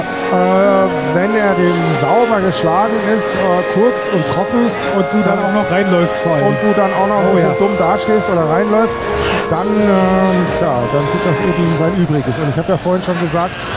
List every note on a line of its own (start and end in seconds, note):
0.00 0.62 A#3
0.00 0.61 C#4
0.00 1.22 A#4
0.00 1.20 F#5
0.61 1.18 C4
0.61 1.22 D#4
1.18 2.38 C#4
1.18 1.79 F4
1.18 1.79 G#4
1.18 2.39 F5
1.79 2.39 G4
1.79 2.39 A#4
2.39 4.80 G#3
2.39 7.20 G#4
2.39 4.80 C5
2.39 4.79 D#5
4.81 6.01 C#4
4.81 5.99 C#5
4.81 5.41 F5
5.41 6.00 F#5
5.99 7.17 G#3
5.99 8.38 C5
5.99 7.17 D#5
7.17 8.38 A3
7.17 9.59 F4
7.17 8.37 F5
8.38 8.98 A#3
8.38 10.80 A#4
8.38 9.58 C#5
9.01 9.60 G#3
9.59 10.80 G3
9.59 11.99 D#4
9.59 10.80 D#5
10.80 12.00 G#3
10.80 12.01 G#4
10.80 12.00 C5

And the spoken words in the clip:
Äh, wenn er den sauber geschlagen ist, äh, kurz und trocken und du dann ähm, auch noch reinläufst vor allem. und du dann auch noch ein Oh, bisschen ja. dumm dastehst oder reinläufst, dann, ähm, tja, dann tut das eben sein Übriges. Und ich habe ja vorhin schon gesagt,